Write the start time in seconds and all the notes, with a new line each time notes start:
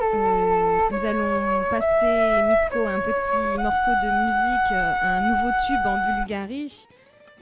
0.00 A4
0.91 C#5
1.80 E5
2.70 C#5
3.57 F#5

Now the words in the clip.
Euh, nous allons passer, Mitko, un petit morceau de musique, euh, un nouveau tube en Bulgarie.